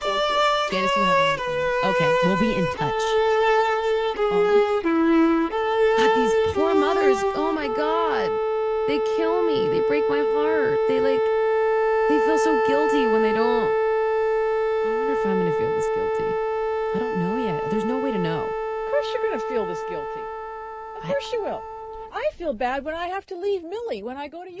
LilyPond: \new Staff \with { instrumentName = "violin" } { \time 4/4 \tempo 4 = 87 d''4 cis''4 b'2 | a'2 gis'4 e'4 | a'4. g'4. a'4~ | a'1~ |
a'1~ | a'1~ | a'1~ | a'1 | }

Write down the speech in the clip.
Thank you. Janice, you have her info, right? Okay, we'll be in touch. Oh, God, these poor mothers. Oh my God, they kill me. They break my heart. They like, they feel so guilty when they don't. I wonder if I'm going to feel this guilty. I don't know yet. There's no way to know. Of course you're going to feel this guilty. Of course you will. I feel bad when I have to leave Millie when I go to you.